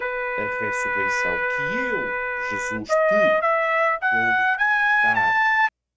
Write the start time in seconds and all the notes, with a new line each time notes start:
0.00 B4
2.88 D#5
3.41 E5
4.01 F#5
4.57 G#5
5.15 A5